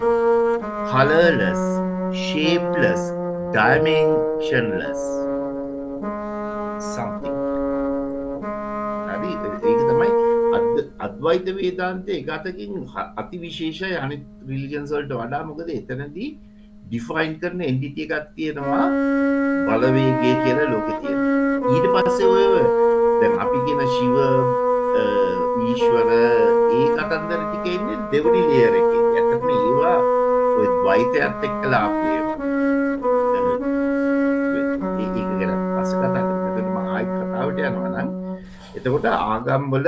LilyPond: \new Staff \with { instrumentName = "bassoon" } { \time 4/4 \tempo 4 = 50 ais8 gis8 fis4 f4 dis4 | cis4 gis4 cis4 gis4 | ais4 gis2.~ | gis2.~ gis8 cis'8~ |
cis'8 dis'4 cis'8 b8 ais4 b8~ | b4. ais4 gis4 ais8~ | ais8 b4. gis8 dis'8 cis'8 b8 | cis'4 fis2. | }